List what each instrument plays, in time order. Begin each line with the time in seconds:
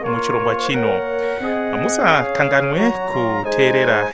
0.00 tuba A#3, trombone F4, horn A#4, trumpet C#5
0.55 horn C5
0.72 trombone A#4, horn C#5, trumpet F#5
1.39 tuba C4, trombone G#4, horn D#5
2.06 tuba C#4, horn C#5, trumpet F5
2.76 tuba F#3, trombone F#4, trumpet A#5
3.12 trombone F4
3.43 tuba G#3, trombone D#4, horn C5, trumpet G#5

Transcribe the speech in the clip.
muchirongwa chino. Musakanganwe kuteerera